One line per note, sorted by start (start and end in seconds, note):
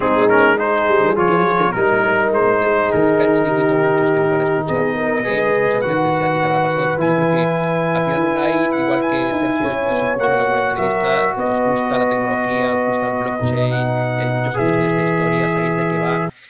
0.00 0.88 G#3
0.00 0.28 C4
0.00 0.58 D#4
0.00 0.28 G#4
0.28 0.57 C#4
0.28 0.58 A#4
0.57 1.15 D#4
0.57 1.73 G#4
0.57 1.17 C5
0.88 1.16 G3
1.15 1.75 F3
1.15 1.73 F4
1.15 1.71 C#5
1.71 2.31 G3
1.71 5.23 D#4
1.71 2.30 A#4
1.71 2.61 A#4
2.31 2.89 G#3
2.31 2.91 C5
2.63 3.47 G#4
2.91 4.68 D#3
2.91 4.66 A#4
3.47 4.63 G4
4.66 5.26 B3
4.66 4.95 G#4
4.66 5.81 D#5
4.96 5.25 A#4
5.23 5.84 G#3
5.23 5.82 G#4
5.23 9.61 B4
5.81 6.97 D#3
5.81 6.97 F#4
5.81 6.97 F#5
6.97 8.14 E3
6.97 10.17 E4
6.97 8.71 G#5
8.14 9.30 E4
8.71 9.01 F#5
9.01 10.18 G#5
9.31 9.60 D#4
9.61 9.90 C#4
9.61 10.78 C#5
9.90 10.18 B3
10.18 10.77 A#3
10.18 13.39 F#4
10.18 10.77 F#5
10.77 11.36 F#3
10.77 11.36 A#4
10.77 11.35 E5
11.36 13.40 B3
11.36 16.30 B4
11.36 13.70 D#5
13.39 14.57 B2
13.39 14.54 D#4
13.70 14.57 F#5
14.54 16.30 E3
14.54 16.28 G#4
14.54 16.30 E5